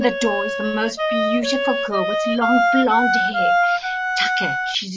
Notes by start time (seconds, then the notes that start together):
0.00 C#5
0.96 D#5
1.42 C#5
1.90 D#5
2.39 F5
2.88 F#5
3.32 F5
3.81 F#5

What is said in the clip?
the door is the most beautiful girl with long blonde hair. Taka, she's